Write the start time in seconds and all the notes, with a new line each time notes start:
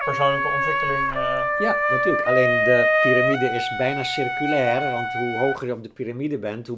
0.00 C#5
1.14 D5
2.24 D#5
3.33 F#5